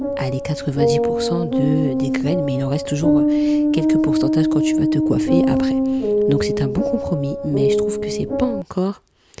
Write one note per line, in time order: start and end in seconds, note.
0.00 0.75 C#4
0.77 1.50 A#3
1.50 2.25 C4
2.26 3.01 C#4
3.02 3.75 D4
3.75 5.25 D#4
5.27 6.00 C4
6.00 6.75 G#3
6.76 7.51 C#4
7.53 8.28 G#3
8.29 8.62 C#4